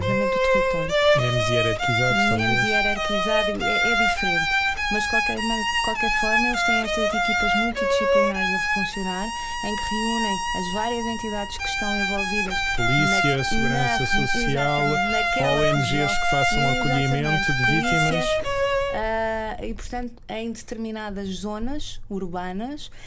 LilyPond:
\new Staff \with { instrumentName = "violin" } { \time 4/4 \tempo 4 = 101 c''4. d''8 dis''4 f''4 | g''4 dis''4 f''4 g''4 | gis''4 ais''4 gis''4 f''8 dis''8 | f''4 cis''4 gis''4 ais''4~ |
ais''2.~ ais''8 g''8~ | g''8 gis''8 g''8 f''4 g''4.~ | g''8 f''4. dis''8 f''4.~ | f''4 g''4 f''8 dis''8 cis''4 | }